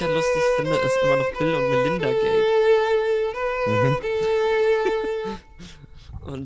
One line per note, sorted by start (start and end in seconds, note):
0.00 0.64 B4
0.64 1.31 C5
1.34 1.99 B4
1.99 3.33 A4
3.33 4.01 B4
4.02 5.37 A4